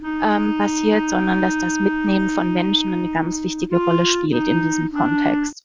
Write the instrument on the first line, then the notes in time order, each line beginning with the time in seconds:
clarinet
0.00 D#4
3.68 F4
4.28 D#4
4.90 D4